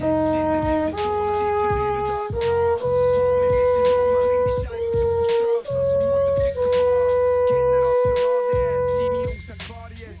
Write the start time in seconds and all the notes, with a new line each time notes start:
0.00 D#4
0.92 G#4
2.32 A#4
2.80 B4
4.70 A#4
5.65 C#5
6.55 B4